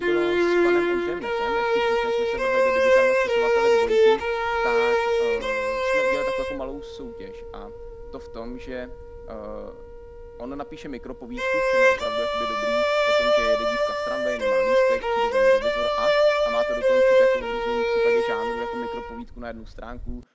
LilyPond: \new Staff \with { instrumentName = "violin" } { \time 4/4 \tempo 4 = 100 f'2 ais'2 | c''4. ais'4 a'8 ais'4~ | ais'4 c''2 ais'4~ | ais'1~ |
ais'2. c''4 | d''1 | c''4 ais'8 c''8 d''2 | c''4 ais'2. | }